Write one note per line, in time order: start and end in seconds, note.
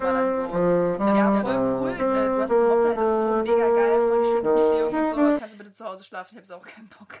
0.00 0.48 C4
0.52 0.98 F3
0.98 1.43 G3
1.43 1.92 C3
1.98 2.47 C4
2.48 2.94 A#3
2.94 3.44 A3
3.46 4.42 A#3
4.42 4.91 D#3
4.91 5.15 D#4
5.15 5.39 D4